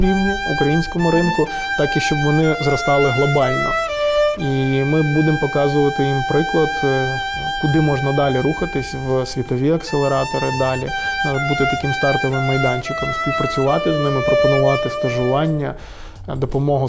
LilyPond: \new Staff \with { instrumentName = "violin" } { \time 4/4 \tempo 4 = 123 g''2 a''4 g''4~ | g''4 f''2 e''4 | d''4 g''2.~ | g''1~ |
g''1~ | g''16 a''2 g''4 f''8.~ | f''16 g''4 f''4 e''4.~ e''16 | d''1 | }